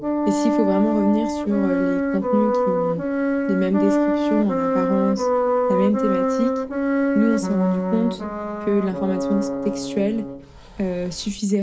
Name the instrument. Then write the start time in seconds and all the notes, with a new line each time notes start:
bassoon
0.00 D4
1.48 C#4
2.21 B3
2.97 C#4
3.71 D4
4.47 C4
5.16 B3
5.92 C4
6.69 C#4
7.41 F#3
8.19 G#3
8.90 C#3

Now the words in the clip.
Et s'il faut vraiment revenir sur les contenus qui ont les mêmes descriptions en apparence, la même thématique, nous, on s'est rendu compte que l'information textuelle euh, suffisait